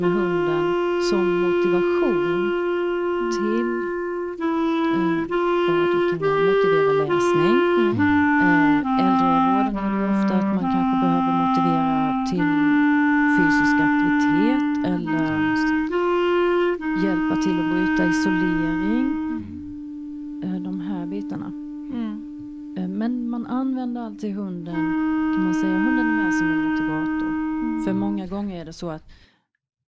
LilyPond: \new Staff \with { instrumentName = "clarinet" } { \time 4/4 \tempo 4 = 68 f'1~ | f'4 e'4 f'4 g'4 | f'4 d'4 c'4 g4 | c'2 d'2~ |
d'4 dis'4 f'4 dis'4~ | dis'2 d'2~ | d'1 | dis'1 | }